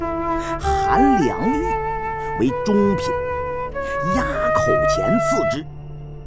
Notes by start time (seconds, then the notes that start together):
0.00 E4
0.62 G4
1.20 A4
2.47 B4
3.73 C#5
4.33 D#5
4.93 E5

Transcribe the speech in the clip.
含良玉为中品，压口钱次之，